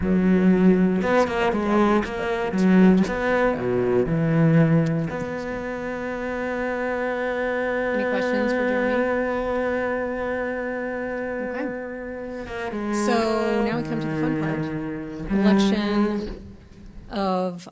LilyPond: \new Staff \with { instrumentName = "cello" } { \time 4/4 \tempo 4 = 118 fis2 b8 ais8 gis4 | ais4 fis4 b4 b,4 | e2 b2~ | b1~ |
b1~ | b1~ | b8 ais8 gis4 ais4 dis4~ | dis2 g4 gis4 | }